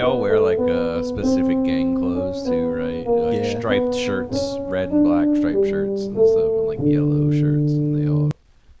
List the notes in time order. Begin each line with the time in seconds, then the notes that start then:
0.00 B3
0.27 A3
0.57 B3
1.22 C4
2.14 C#4
2.45 B3
3.05 A#3
3.68 B3
4.32 C#4
4.90 D4
5.52 G3
6.15 A3
6.78 D3